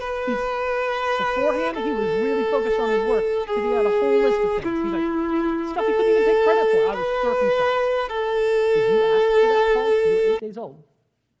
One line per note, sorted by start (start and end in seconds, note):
0.00 1.73 B4
1.74 3.47 A4
3.47 4.62 G#4
4.63 5.77 E4
5.77 6.93 A4
6.93 8.08 B4
8.08 10.39 A4